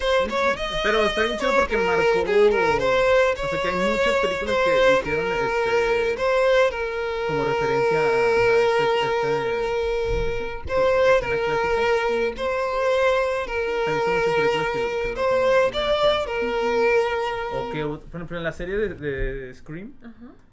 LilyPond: \new Staff \with { instrumentName = "violin" } { \time 4/4 \tempo 4 = 107 c''8 cis''8 dis''4. cis''8 ais'4 | gis'8 ais'8 c''4 cis''2 | c''4 ais'2 c''4 | ais'1~ |
ais'2. c''4 | ais'2 c''2 | ais'2. c''4 | d''4 ais'2. | }